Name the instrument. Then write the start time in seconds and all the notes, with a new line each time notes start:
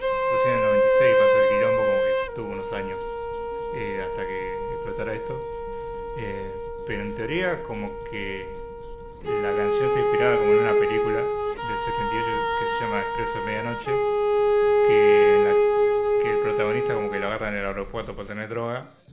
violin
0.00 C5
2.27 A#4
9.25 G#4
11.56 A#4
13.84 G#4